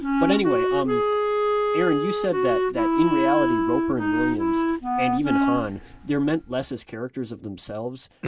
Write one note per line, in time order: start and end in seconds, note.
0.00 0.41 C#4
0.41 0.83 F#4
0.85 2.29 G#4
2.29 2.71 F#4
2.74 3.95 E4
3.95 4.35 D#4
4.35 4.77 E4
4.80 5.20 B3
5.20 5.62 C#4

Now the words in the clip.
But anyway, um, Aaron, you said that that in reality, Roper and Williams and even Han, they're meant less as characters of themselves